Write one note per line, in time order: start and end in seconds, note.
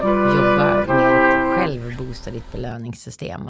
0.00 0.86 G3
0.00 0.85 F4
0.00 0.87 B4
0.00 0.85 D5
0.85 1.71 C3
0.85 1.70 E4
0.85 1.72 G4
0.85 1.71 C5